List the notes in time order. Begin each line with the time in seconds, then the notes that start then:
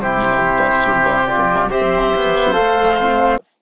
0.00 C3 E4 G4 C5
1.27 F4 D5
1.69 C4 G4 C5 E5
2.15 B3
2.52 A3 A4 F5
2.99 C4